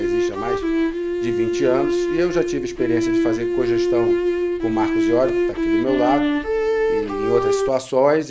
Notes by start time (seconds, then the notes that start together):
0.00 F4
0.34 G4
0.62 E4
0.92 F4
2.77 E4
3.39 F4
4.60 E4
5.22 F4
5.56 E4
5.86 D4
6.43 A4
7.08 G4